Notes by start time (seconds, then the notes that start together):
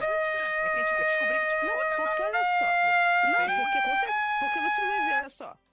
0.00 D#5
2.32 F5
3.48 G5
4.06 G#5